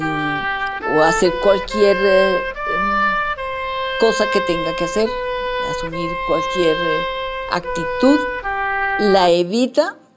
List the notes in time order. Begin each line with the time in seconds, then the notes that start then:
0.00 G4
0.81 A4
1.23 B4
1.70 C5
2.55 D5
3.36 C5
5.05 B4
5.92 C5
7.64 B4
8.42 G4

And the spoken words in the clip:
mm, hacer cualquier eh, em, cosa que tenga que hacer, asumir cualquier eh, actitud, la evita